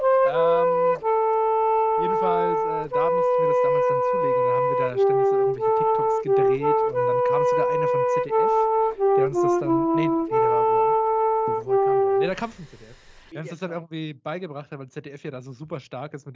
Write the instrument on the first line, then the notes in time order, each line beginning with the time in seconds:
saxophone
0.00 C5
0.30 B4
1.01 A4
2.91 B4
4.91 G4
5.56 A4
6.23 G4
6.58 A4
6.92 B4
8.26 A4
8.95 G4
9.29 F4
9.61 E4
10.28 A4
11.64 G4